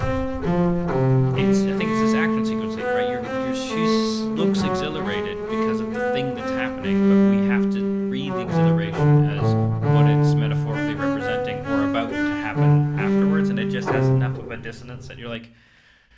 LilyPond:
\new Staff \with { instrumentName = "double bass" } { \time 4/4 \tempo 4 = 134 c'4 f4 c4 g4 | a2~ a16 b4 c'8.~ | c'16 a4. g8 fis4 gis8.~ | gis16 a4 b4 c'4 g8.~ |
g2~ g8 fis8 e4 | d4 a,4 d2 | d'8 cis'8 b4 cis'4 d'4 | d4 g2 c4 | }